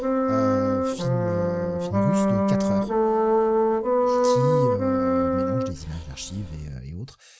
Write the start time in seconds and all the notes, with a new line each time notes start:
0.00 C4
0.97 F3
1.91 G3
2.87 A3
3.82 B3
4.77 C4